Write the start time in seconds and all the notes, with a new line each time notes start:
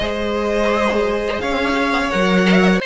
0.00 G#3 G#4 C5 D#5
1.40 C#4 C#5 F5
2.11 F#3 A#4 F#5